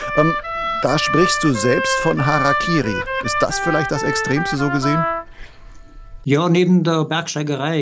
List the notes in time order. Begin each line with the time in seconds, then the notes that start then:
0.00 D5
0.42 E5
0.87 D5
1.53 C5
2.16 D5
2.83 B4
3.06 C5
3.24 D5
3.49 G4
3.92 A4
4.35 G4
4.57 F4
4.81 E4